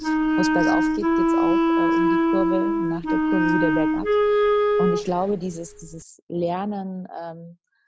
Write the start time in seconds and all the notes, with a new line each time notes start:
0.00 D#4
0.99 E4
3.03 D#4
4.02 G#4